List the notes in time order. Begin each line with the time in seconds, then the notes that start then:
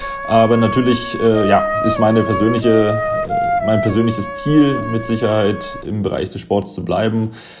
0.00 C#5
1.32 D#5
1.95 C#5
2.61 D#5
3.28 F5
3.60 E5
3.88 C#5